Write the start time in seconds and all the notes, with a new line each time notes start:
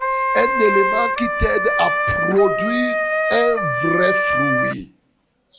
0.00 C5
1.15 D5
2.37 D#5
3.55 D5